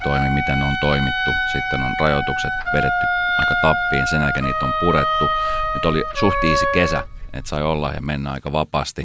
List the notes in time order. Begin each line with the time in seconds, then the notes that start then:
0.00 F#5
2.65 F5
4.40 D#5
6.14 C#5